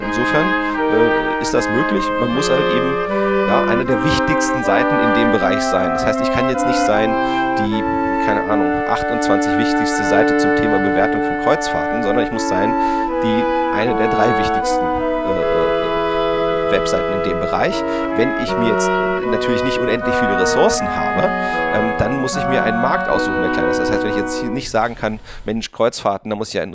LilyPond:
<<
  \new Staff \with { instrumentName = "flute" } { \time 4/4 \tempo 4 = 78 c''4 ais'4 c''4 d''4~ | d''4 c''4 d''4 e''4~ | e''8 f''8 g''4 a''4 fis''4~ | fis''1 |
a''4 gis''4 fis''4. e''8~ | e''1~ | e''4 dis''2. | cis''2 b'2 | }
  \new Staff \with { instrumentName = "oboe" } { \time 4/4 gis'4 g'4 gis'8 c''4. | b'4 g'2. | c''8 b'8 c''4 a'2~ | a'1~ |
a'4 b'4 cis''4 b'4~ | b'2. ais'8 gis'8 | ais'4 b'4 fis'4 gis'4~ | gis'4 fis'2. | }
  \new Staff \with { instrumentName = "clarinet" } { \time 4/4 dis'2. gis'4 | g'8 f'8 dis'4 d'4 c'8 b8 | c'8 d'8 e'2 d'4~ | d'1 |
e'2. dis'4 | gis'2. e'4 | fis'2 b2~ | b4 ais4 dis'2 | }
  \new Staff \with { instrumentName = "bassoon" } { \time 4/4 gis4 dis4 gis4 f4 | g4 c'4 b4 c'4~ | c'4 c4 cis'4 d'4~ | d'4 d2 d'4 |
cis'4 b4 a4 b4 | e2. cis4 | fis4 b,4 b8 ais8 gis8 fis8 | e4 fis4 b,2 | }
>>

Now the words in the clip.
Insofern äh, ist das möglich. Man muss halt eben ja eine der wichtigsten Seiten in dem Bereich sein. Das heißt, ich kann jetzt nicht sein, die, keine Ahnung, 28 wichtigste Seite zum Thema Bewertung von Kreuzfahrten, sondern ich muss sein, die eine der drei wichtigsten äh, äh, Webseiten in dem Bereich. Wenn ich mir jetzt äh, natürlich nicht unendlich viele Ressourcen habe, ähm, dann muss ich mir einen Markt aussuchen, der kleiner ist. Das heißt, wenn ich jetzt nicht sagen kann, Mensch, Kreuzfahrten, da muss ich ja ein